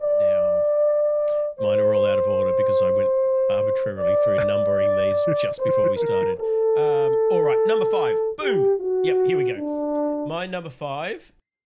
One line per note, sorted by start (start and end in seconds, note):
0.00 1.57 D5
1.57 3.97 C5
3.97 5.57 D5
5.58 5.96 C5
5.96 6.36 A#4
6.39 8.39 A4
8.40 8.79 G4
8.79 9.56 F#4
9.56 10.36 D4